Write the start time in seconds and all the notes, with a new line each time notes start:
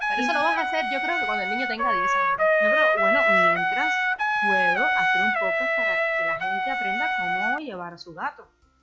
0.00 G#5
0.56 F#5
1.78 C#5
2.38 D#5
2.96 E5
3.55 F#5
4.18 G#5
4.76 F#5
5.35 E5
6.40 F#5